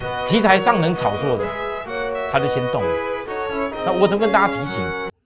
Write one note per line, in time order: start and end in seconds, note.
0.00 0.47 B3
0.00 1.38 F#4
0.00 0.47 B4
0.00 0.46 D#5
0.47 0.90 F#3
0.47 0.93 A#4
0.47 0.93 C#5
0.90 1.14 B3
0.90 1.86 B4
0.90 1.41 D#5
1.16 1.38 A#3
1.38 1.84 G#3
1.38 1.84 G#4
1.38 1.87 E5
1.84 2.30 A#3
1.84 2.78 F#4
1.84 2.31 C#5
1.84 2.10 F#5
2.14 2.34 E5
2.31 2.78 B3
2.31 3.24 B4
2.31 2.80 D#5
2.78 3.25 E4
2.78 3.26 G#4
2.78 3.26 B4
3.24 3.48 D#4
3.24 3.50 F#4
3.24 3.70 A4
3.24 3.72 C#5
3.48 3.72 C#4
3.48 3.69 E4
3.69 4.18 C4
3.69 4.16 D#4
3.69 4.65 G#4
3.69 4.19 D#5
4.18 4.65 C#4
4.18 5.10 C#4
4.18 4.64 F5
4.64 5.10 F#3
4.64 5.10 A#4
4.64 5.10 F#5